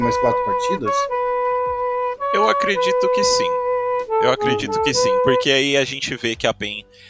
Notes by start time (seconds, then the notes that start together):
0.00 B4
0.84 C#5
1.08 B4
2.18 C#5
2.73 B4
4.06 A4
4.34 G#4
4.66 A4
4.92 B4